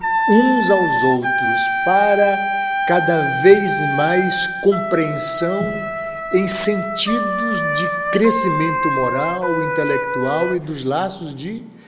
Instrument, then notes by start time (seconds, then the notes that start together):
trumpet
0.00 A5
1.22 G5
4.70 E5
7.05 D5
8.24 C5
9.41 B4